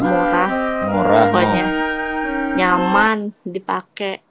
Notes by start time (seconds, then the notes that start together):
0.00 B3 D4 G4 F5
0.44 C4 D#5
0.86 A#3 D4 A#4 F5
1.32 D#4 G5
2.23 C#4
2.65 C4 C5 A5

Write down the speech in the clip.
Iya, murah. murah. no. Pokoknya nyaman dipakai.